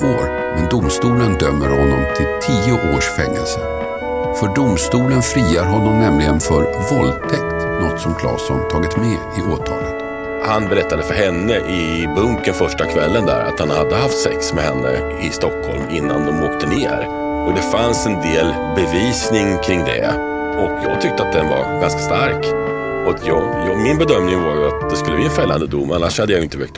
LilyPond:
<<
  \new Staff \with { instrumentName = "trumpet" } { \time 4/4 \tempo 4 = 75 b'4 cis''4 dis''4 f''4 | fis''2 e''4 fis''4 | e''4 d''4 cis''2 | e''2. fis''4 |
e''8 d''8 e''2. | d''4 fis''2 g''4~ | g''4 fis''4 g''4 f''4 | e''4 d''4 cis''4 d''4 | }
  \new Staff \with { instrumentName = "horn" } { \time 4/4 fis'2 b'2 | cis''4 b'4. a'4. | b'4 gis'4 a'2~ | a'1 |
gis'4 a'2.~ | a'2. b'4 | cis''4 a'4 ais'4 a'4~ | a'8 g'8 f'8 g'8 a'2 | }
  \new Staff \with { instrumentName = "trombone" } { \time 4/4 dis'4 cis'4 gis'2 | fis'8 e'8 d'4 e'4 d'4 | b4 e'2. | cis'2. d'8 cis'8 |
d'4 cis'2. | fis'4 d'2. | e'4 d'2. | cis'4 d'4 e'4 f'4 | }
  \new Staff \with { instrumentName = "tuba" } { \time 4/4 b4 ais4 gis2 | ais4 b4 cis'4 d'4 | gis4 e4 a2~ | a2. d'8 cis'8 |
b4 a2. | d'2 c'4 b4 | a4 d'4 g4 d4 | a4 ais4 a4 d4 | }
>>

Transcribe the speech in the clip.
år, men domstolen dömer honom till 10 års fängelse. För domstolen friar honom nämligen för våldtäkt, något som Claesson tagit med i åtalet. Han berättade för henne i bunkern första kvällen där att han hade haft sex med henne i Stockholm innan de åkte ner. Och det fanns en del bevisning kring det. Och jag tyckte att den var ganska stark. Och jag, jag, min bedömning var ju att det skulle bli en fällande dom, annars hade jag inte väckt